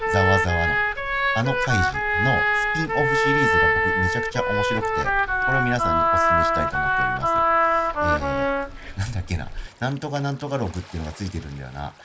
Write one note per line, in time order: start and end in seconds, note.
0.00 0.47 A4
0.47 0.95 G#4
0.96 1.44 C#5
1.44 1.67 B4
1.67 1.91 F#4
1.93 2.88 G#4
2.88 4.32 A4
4.34 4.81 B4
4.81 5.04 A4
5.04 5.27 G4
5.27 5.75 F#4
5.78 6.71 E4
6.71 7.19 F#4
7.21 7.93 E4
7.94 8.18 D4
8.19 8.67 C#4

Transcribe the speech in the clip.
ざわざわの。あのカイジのスピンオフシリーズが僕めちゃくちゃ面白くて、これを皆さんにお勧めしたいと思っております。えー、なんだっけな、なんとかなんとか録っていうのがついてるんだよな。